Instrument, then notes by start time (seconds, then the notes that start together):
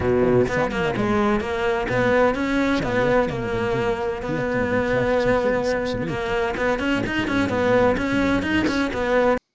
cello
0.00 B2
0.48 B3
0.71 A#3
0.96 G#3
1.40 A#3
1.88 B3
2.35 C#4
2.82 B3
3.29 A#3
4.22 B3
6.07 A#3
6.56 B3
6.79 C#4
7.06 D#4
7.27 C#4
7.49 B3
7.97 C#4
8.42 D#4
8.67 C#4
8.93 B3